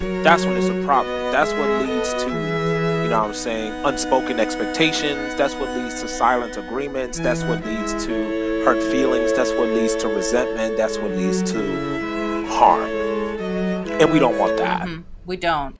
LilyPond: <<
  \new Staff \with { instrumentName = "violin" } { \time 4/4 \tempo 4 = 130 cis''2 dis''4 e''4 | dis''4 e''2 fis''4~ | fis''1~ | fis''2.~ fis''8 gis''8 |
fis''8 e''4 cis''2~ cis''8~ | cis''1~ | cis''4 e''2 cis''4~ | cis''4 dis''4 e''4 cis''4 | }
  \new Staff \with { instrumentName = "violin" } { \time 4/4 ais'2 b'2~ | b'1~ | b'1~ | b'1~ |
b'4. a'2~ a'8~ | a'1~ | a'2 b'4 a'4~ | a'2 b'4. a'8 | }
  \new Staff \with { instrumentName = "viola" } { \time 4/4 fis'2. gis'4 | a'8 fis'8 gis'2 dis'4~ | dis'1~ | dis'2.~ dis'8 e'8 |
dis'8 e'2.~ e'8~ | e'1 | fis'4 e'2.~ | e'4 fis'4 e'2 | }
  \new Staff \with { instrumentName = "cello" } { \time 4/4 fis2 b4 gis4 | b4 e2 b4~ | b1~ | b2.~ b8 e8~ |
e8 gis4 a2~ a8~ | a2.~ a8 gis8 | fis4 cis4 gis4 a4 | gis4 fis4 gis8 e8 a4 | }
>>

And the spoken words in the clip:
that's when it's a problem. That's what leads to, you know what I'm saying, unspoken expectations. That's what leads to silent agreements. That's what leads to hurt feelings. That's what leads to resentment. That's what leads to harm. And we don't want that. Mm-hmm. We don't.